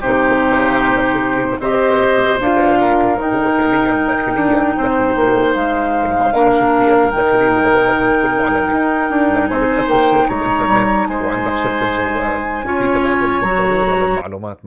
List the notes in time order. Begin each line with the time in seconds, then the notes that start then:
0.00 C3 D#4 G4 C5
1.58 C4 G4 C5 D#5
2.40 D4 F4 F5
2.80 A#4
3.17 D#4 G5
4.35 D4
4.76 C4 C5
5.15 A#3
5.53 G#3 F5
6.33 A#3 D4 A#4
7.11 D#3 D#4 G5
8.72 D#4
9.10 D4
9.48 C4 C5 G#5
9.87 A#3 G5
10.28 G#3 C#5 A#5
10.67 G3
11.07 G#3 C5 G#5
12.63 C#4 F4 C#5
13.42 F#3 F#4 A#5